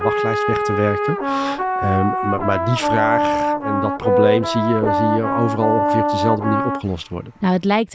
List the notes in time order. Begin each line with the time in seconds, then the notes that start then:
0.00 G#4
1.20 C#4
1.58 F#4
2.40 E4
2.80 D4
3.59 C#4
4.02 B3
4.42 E4
4.84 D4
5.21 C#4
5.58 D4
6.42 C#4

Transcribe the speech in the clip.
wachtlijst weg te werken. Um, maar, maar, die vraag en dat probleem zie je, zie je overal ongeveer op dezelfde manier opgelost worden. Nou, het lijkt